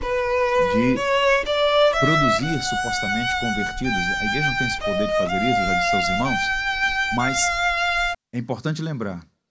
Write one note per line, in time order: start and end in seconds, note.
0.01 0.96 B4
0.96 1.44 C#5
1.46 1.93 D5
1.93 2.41 E5
2.42 3.83 F#5
3.83 4.79 G5
4.80 5.28 D#5
5.28 6.24 F5
6.24 7.19 G5
7.19 8.15 F5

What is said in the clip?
de produzir supostamente convertidos. A igreja não tem esse poder de fazer isso, eu já disse aos irmãos, mas é importante lembrar